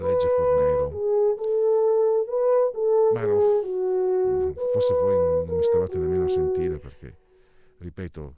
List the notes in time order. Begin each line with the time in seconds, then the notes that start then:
0.00 B4
0.91 G#4
1.37 A4
2.27 B4
2.74 A4
3.18 G#4
3.62 F#4
4.56 B4
5.48 A#4
5.88 F#4